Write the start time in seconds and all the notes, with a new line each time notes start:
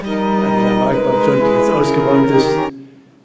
0.00 G3 D#4 D#5
0.06 A#4
0.91 G#3 B4
1.36 E4 G#4
1.78 C#3 A#4
2.25 D#3 D#4 G4
2.51 C#4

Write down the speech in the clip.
Angela Marquardt schon jetzt ausgeräumt ist,